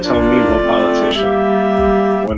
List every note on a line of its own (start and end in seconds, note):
0.00 0.58 A#3
0.00 0.57 D4
0.00 1.14 F4
0.00 1.12 D5
0.60 1.16 A3
0.60 1.18 C4
1.12 2.28 G3
1.12 2.28 A#3
1.12 2.27 G4
1.12 2.26 E5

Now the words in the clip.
tell me what politician what